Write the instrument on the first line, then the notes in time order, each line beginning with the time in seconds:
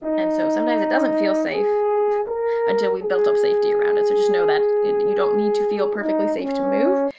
horn
0.02 D#4
1.50 G#4
2.27 A#4
3.00 G#4
6.00 D#4
6.38 C#4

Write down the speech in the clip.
And so sometimes it doesn't feel safe until we've built up safety around it. So just know that you don't need to feel perfectly safe to move.